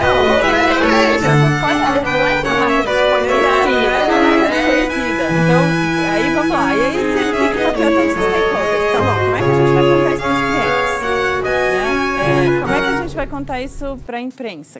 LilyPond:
<<
  \new Staff \with { instrumentName = "violin" } { \time 4/4 \tempo 4 = 147 dis''4 e''4 cis''4 fis''4~ | fis''4 g''4 fis''8 e''8 d''4 | e''4 dis''4 e''4 fis''4 | gis''1~ |
gis''4. fis''8 e''8 dis''8 cis''4 | dis''2. cis''4~ | cis''4 f''2 fis''4 | gis''2. fis''4 | }
  \new Staff \with { instrumentName = "trumpet" } { \time 4/4 b'2 a'2~ | a'4 b'4 cis''4 b'4 | cis''4 b'4 gis'4 b'4~ | b'1 |
cis''4 gis'2 cis''4~ | cis''2 c''4 gis'4~ | gis'4 cis''2. | dis''4 cis''4. b'8 ais'4 | }
  \new Staff \with { instrumentName = "viola" } { \time 4/4 fis'4 e'2 d'4~ | d'2 cis'4 fis'4~ | fis'2 e'4 dis'4 | e'1~ |
e'4 dis'4 cis'8 dis'8 e'4 | a'4 gis'4. fis'8 f'4~ | f'4 gis'2 fis'4~ | fis'2 f'4 cis'4 | }
  \new Staff \with { instrumentName = "double bass" } { \time 4/4 b8 a8 gis4 a4 d4 | d'8 cis'8 b4 ais4 b4 | ais4 b4 cis'4 b4 | e'4 e2 e'4 |
cis'4 c'4 cis'8 b8 a8 gis8 | fis4 gis4 gis,4 cis4~ | cis4 cis'4 b4 ais4 | b4 cis'4 cis4 fis4 | }
>>